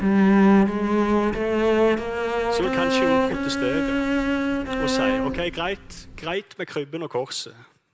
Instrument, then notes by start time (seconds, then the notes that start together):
cello
0.00 G3
0.67 G#3
1.34 A3
1.97 A#3
2.63 C4
3.32 C#4
4.66 C4